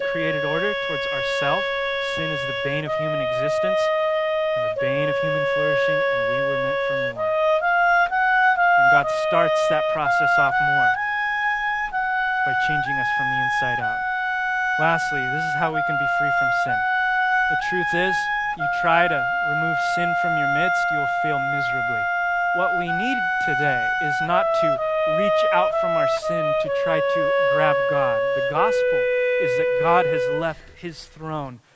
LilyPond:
\new Staff \with { instrumentName = "clarinet" } { \time 4/4 \tempo 4 = 63 cis''2. dis''4~ | dis''4 cis''2~ cis''8 dis''8 | f''8 fis''8 f''8 dis''4 f''8 fis''8 gis''8~ | gis''8 fis''4 gis''4 fis''4.~ |
fis''8 f''4 fis''4 gis''4 f''8~ | f''1 | fis''4. e''8 dis''4 e''8 dis''8 | cis''2 b'2 | }